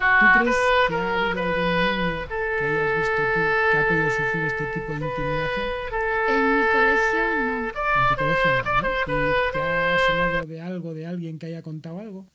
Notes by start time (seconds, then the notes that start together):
0.00 F#4
0.45 B4
0.90 A#4
1.35 B4
2.30 A4
5.01 B4
5.91 A4
7.74 D5
8.17 C5
8.65 D5
8.82 C5
9.07 B4
9.52 C5